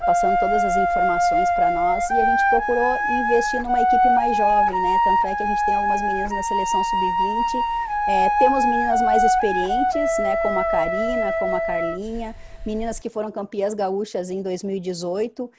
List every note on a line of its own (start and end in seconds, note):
0.00 2.08 F5
2.08 2.58 G5
2.58 3.62 G#5
3.66 4.17 F#5
4.17 4.69 G#5
4.72 5.23 A#5
5.23 6.27 G#5
6.30 7.86 A#5
7.86 8.90 G#5
8.90 9.39 F#5
9.39 9.65 G#5
9.67 9.92 F#5
9.92 12.01 E5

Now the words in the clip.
tá passando todas as informações para nós e a gente procurou investir numa equipe mais jovem, né? Tanto é que a gente tem algumas meninas na seleção sub-20, é, temos meninas mais experientes, né, como a Karina, como a Carlinha, meninas que foram campeãs gaúchas em 2018.